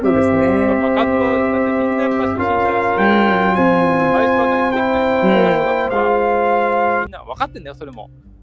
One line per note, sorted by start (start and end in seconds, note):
0.00 2.35 C4
0.00 2.37 G4
0.00 2.38 C5
0.00 2.39 E5
2.37 3.55 C#4
2.37 4.72 F4
2.37 3.54 A#4
2.37 2.97 F5
2.97 3.55 G5
3.54 5.32 C4
3.54 7.07 C5
3.54 4.71 G#5
4.71 5.92 E4
4.71 5.89 G5
5.32 5.89 A#3
5.89 7.07 G#3
5.89 7.07 F4
5.89 7.07 F5